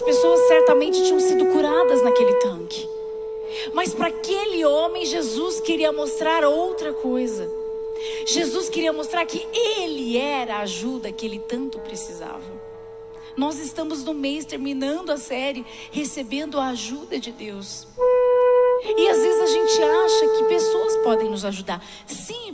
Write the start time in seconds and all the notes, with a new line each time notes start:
0.00 B4
0.85 F#4
1.67 B4
2.56 A4
17.97 B4
18.85 A4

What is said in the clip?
pessoas certamente tinham sido curadas naquele tanque. Mas para aquele homem, Jesus queria mostrar outra coisa. Jesus queria mostrar que ele era a ajuda que ele tanto precisava. Nós estamos no mês terminando a série, recebendo a ajuda de Deus. E às vezes a gente acha que pessoas podem nos ajudar. Sim,